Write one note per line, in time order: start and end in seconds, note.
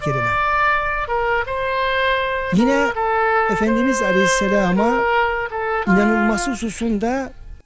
0.00 1.07 D5
1.07 1.44 A#4
1.46 2.55 C5
2.57 2.94 A#4
2.95 3.67 A4
3.67 4.76 C5
4.76 5.49 A#4
5.50 5.85 A4
5.85 6.59 F4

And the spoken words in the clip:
kerime. Yine Efendimiz Aleyhisselam'a inanılması hususunda